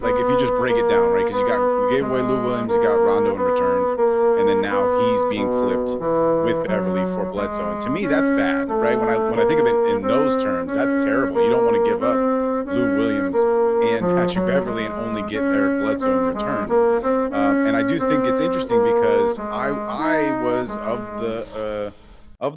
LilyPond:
\new Staff \with { instrumentName = "bassoon" } { \time 4/4 \tempo 4 = 90 b4 ais4 b4 gis4 | ais4 b4 ais4 b4 | b,4 e4 fis4 gis4 | cis'4 a4 ais4 c'4 |
cis'4 ais4 c'4 cis'4 | ais4 f8 fis8 gis4 cis'4 | c'8 gis8 ais8 c'8 cis'4 c'4 | ais4 gis4 dis'4 gis4 | }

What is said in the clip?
Like if you just break it down, right? Because you got you gave away Lou Williams, you got Rondo in return, and then now he's being flipped with Beverley for Bledsoe. And to me, that's bad, right? When I when I think of it in those terms, that's terrible. You don't want to give up Lou Williams and Patrick Beverley and only get Eric Bledsoe in return. Um, and I do think it's interesting because I I was of the uh, of